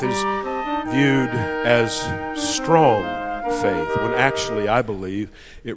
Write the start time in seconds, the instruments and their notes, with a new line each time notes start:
0.00 bassoon G3, clarinet G4, oboe D5, flute A#5
0.42 bassoon C4, oboe D#5, flute A5
0.64 bassoon D4, clarinet D#4
0.84 bassoon D#4, oboe A#4, flute G5
1.26 bassoon D#3
1.70 bassoon D#4
2.34 bassoon D4
2.55 bassoon C4, oboe C5
2.76 bassoon A#3
2.99 bassoon G#3, flute F5
3.42 bassoon A#3, clarinet D4, oboe A#4
3.84 bassoon D#3, clarinet G4, flute D#5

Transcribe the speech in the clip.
is viewed as strong faith, when actually, I believe, it